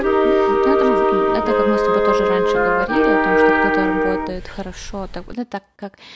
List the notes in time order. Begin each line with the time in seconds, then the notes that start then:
0.00 D#4 G4 A#4
1.42 G#3 G#4 C5
2.53 F4
2.87 D#3 D#4 G4 A#4